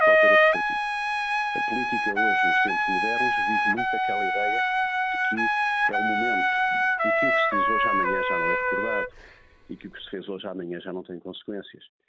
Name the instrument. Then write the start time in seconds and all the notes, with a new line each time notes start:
trumpet
0.00 D#5
0.52 G#5
2.15 F#5
2.68 G#5
3.76 F#5
5.36 G#5
5.92 F#5
6.98 E5
7.51 C#5
8.03 B4